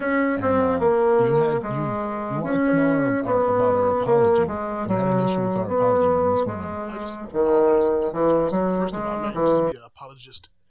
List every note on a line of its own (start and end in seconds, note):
0.00 0.38 C#4
0.41 0.79 C4
0.79 1.60 A#3
1.62 2.43 G#3
2.43 3.24 C#4
3.25 4.05 B3
4.05 4.46 A#3
4.47 4.87 G#3
4.87 5.67 F#3
5.67 6.46 B3
6.46 7.27 G#3
7.33 8.12 D#3
8.12 8.50 E3
8.50 8.91 F#3
8.91 9.32 G#3
9.34 9.72 E3